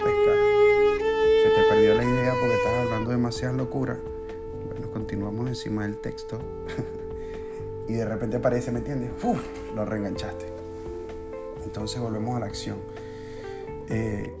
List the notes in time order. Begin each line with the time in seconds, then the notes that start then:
0.00 G#4
0.99 A4
2.03 B4
3.04 A4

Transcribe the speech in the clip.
pescar. Se te perdió la idea porque estás hablando demasiadas locuras. Bueno, continuamos encima del texto. y de repente aparece, ¿me entiendes? Uf, lo reenganchaste. Entonces volvemos a la acción. Eh,